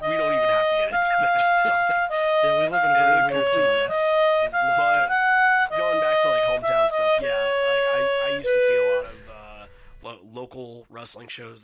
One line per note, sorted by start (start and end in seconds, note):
0.00 0.90 D#5
0.91 2.09 F5
2.09 2.69 D#5
2.71 3.30 F5
3.30 3.88 C#5
3.88 4.48 D#5
4.52 5.08 F5
5.08 5.68 F#5
5.69 6.59 D#5
6.62 6.90 E5
6.90 7.20 D#5
7.21 8.41 C#5
8.43 9.03 B4